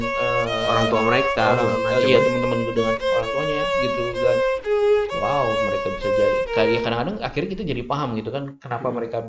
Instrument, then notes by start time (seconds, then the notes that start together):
violin
0.00 C#5
0.46 D#5
0.93 C#5
1.37 C5
2.76 C#5
3.00 C5
3.22 C#5
4.13 C5
4.64 G#4
5.09 C#5
6.00 C5
6.46 A#4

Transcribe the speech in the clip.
eh, orang tua mereka orang eh, iya teman-teman gue dengan orang tuanya gitu dan wow mereka bisa jadi kayak ya kadang-kadang akhirnya kita jadi paham gitu kan kenapa mereka